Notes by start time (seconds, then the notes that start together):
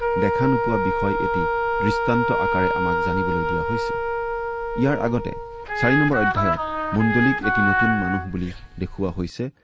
0.00 A#4
5.68 G#4
6.12 F#4
6.34 E4
6.56 D#4
6.98 G#4
7.42 F#4